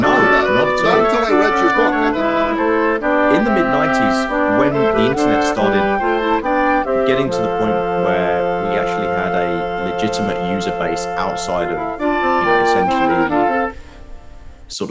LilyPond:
<<
  \new Staff \with { instrumentName = "flute" } { \time 4/4 \tempo 4 = 140 d''2 e''4 fis''4~ | fis''4 e''4 c''4 d''4 | e''2 d''4 e''4 | fis''4 g''4. a''8 g''4 |
e''4 f''2.~ | f''1~ | f''1 | a''4 g''2 f''4 | }
  \new Staff \with { instrumentName = "oboe" } { \time 4/4 a'4 b'8 d''4 cis''8 d''4~ | d''8 cis''8 b'4 a'4 g'4~ | g'2. c''8 b'8 | c''4 b'4 c''4 d''4 |
c''1~ | c''1~ | c''1 | d''2 c''8 ais'8 a'4 | }
  \new Staff \with { instrumentName = "clarinet" } { \time 4/4 fis'2 a'2 | d'4 e'2 d'4 | c'2 d'4 a'8 g'8 | a'4 g'4 f'8 e'8 d'4 |
g'4 a'2.~ | a'1~ | a'1 | f'2 e'4 f'8 a'8 | }
  \new Staff \with { instrumentName = "bassoon" } { \time 4/4 d'8 cis'8 b4 a4 d'8 cis'8 | b8 a8 gis4 a4 b4 | c'2 b4 a4 | d'4 g4 a4 b4 |
c'4 f2.~ | f1~ | f2. f'8 e'8 | d'8 c'8 ais4 c'4 d'8 c'8 | }
>>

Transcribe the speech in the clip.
no, know that. Not, not until I read your book. I didn't know that. In the mid 90s, when the internet started getting to the point where we actually had a legitimate user base outside of, you know, essentially sort